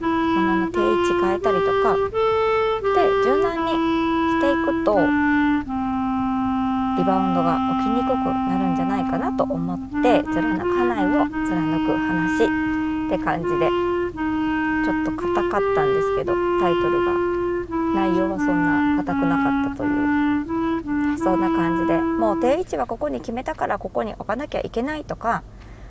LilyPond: \new Staff \with { instrumentName = "clarinet" } { \time 4/4 \tempo 4 = 85 e'4 f'4 g'4 a'4 | g'4 e'2 d'4 | c'1~ | c'2 d'8 dis'8 f'8 d'8 |
dis'2. f'4 | dis'4. f'8 g'4 f'4~ | f'4 e'4 d'4 cis'4 | d'4 e'8 d'8 e'2 | }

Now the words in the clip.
物の定位置変えたりとかで柔軟にしていくとリバウンドが起きにくくなるんじゃないかなと思って貫かないを貫く話って感じでちょっと硬かったんですけどタイトルが内容はそんな硬くなかったというそんな感じでもう定位置はここに決めたからここに置かなきゃいけないとか